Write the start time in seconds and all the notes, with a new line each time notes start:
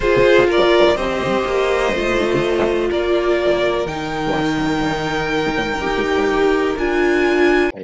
0.00 F4 G#4 C5
0.48 A#4 D5
0.95 C4 G4 C5 D#5
1.45 A#3
1.93 A3 F4
2.89 A#3 A#4 D5
3.85 D#3 D#4 G5
5.78 D#4 G4
6.78 D4 F4 G#5